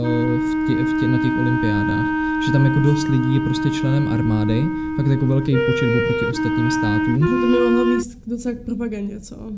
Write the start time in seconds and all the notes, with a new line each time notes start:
0.00 D#4
5.51 A#4
6.33 D#4
7.18 F4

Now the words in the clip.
v tě, v tě, na těch olympiádách, že tam jako dost lidí je prostě členem armády, fakt jako velký počet oproti ostatním státům. To by mohlo víc docela k propagandě, co?